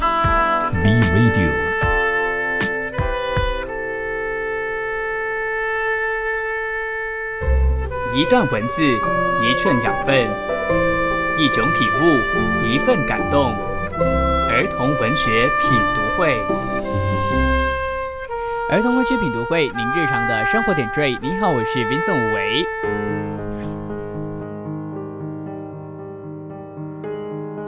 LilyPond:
\new Staff \with { instrumentName = "oboe" } { \time 4/4 \tempo 4 = 82 e'4 a'2. | b'4 a'2.~ | a'2~ a'8. b'4 cis''16~ | cis''4.~ cis''16 d''2~ d''16~ |
d''2. e''4 | d''2. c''4~ | c''4 ais'2 g'4~ | g'4 a'2. | }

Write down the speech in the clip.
B Radio。一段文字，一寸养分，一种体悟，一份感动。儿童文学品读会，儿童文学品读会，您日常的生活点缀。你好，我是 Vincent 武维。